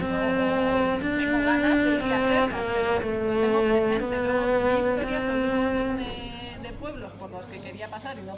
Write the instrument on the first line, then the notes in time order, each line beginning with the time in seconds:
cello
0.00 C4
1.01 D4
2.00 C4
2.51 A#3
3.01 A3
4.00 B3
5.03 C4